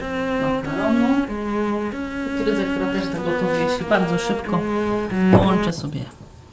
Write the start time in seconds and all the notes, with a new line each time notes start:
0.00 C4
0.65 C#4
1.28 G#3
1.91 C#4
3.16 B3
3.79 A#3
4.46 G#3
5.10 F#3
5.43 G#3